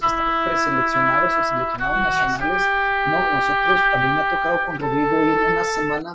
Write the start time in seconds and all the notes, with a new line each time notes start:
0.01 E4
1.78 F#4
2.39 G4
4.81 A4